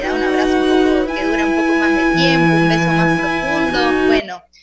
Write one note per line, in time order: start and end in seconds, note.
0.00 1.05 D#4
0.00 1.06 F#4
0.00 4.20 B4
0.00 1.07 F#5
1.05 2.11 E4
1.05 3.69 E4
1.05 4.20 G#5
2.13 3.17 E3
3.17 3.70 E4
3.70 4.20 D#4
3.70 4.20 F#4